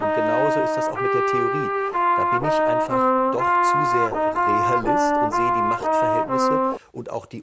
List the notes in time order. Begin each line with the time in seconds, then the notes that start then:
0.00 D#4
0.95 G4
1.93 F4
2.43 D#4
2.88 C4
3.38 F4
4.14 D#4
4.35 F4
4.85 D4
5.31 F4
5.83 D#4
6.27 C4